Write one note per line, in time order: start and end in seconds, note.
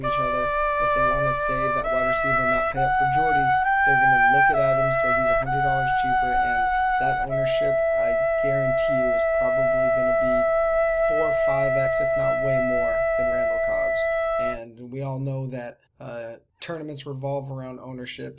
0.02 1.83 D5
1.83 2.74 E5
2.74 3.64 F#5
3.64 4.53 G5
4.53 5.44 E5
5.45 7.26 F#5
7.29 14.56 E5